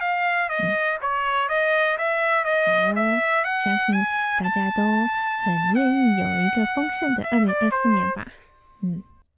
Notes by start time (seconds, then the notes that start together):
0.00 F5
0.49 D#5
1.01 C#5
1.48 D#5
1.98 E5
2.44 D#5
2.95 E5
3.44 F#5
3.92 G#5
4.43 A5
5.74 F#5
7.22 E5
7.47 D5
7.71 C5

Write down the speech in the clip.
嗯好哦，相信大家都很愿意有一个丰盛的二零二四年吧。嗯，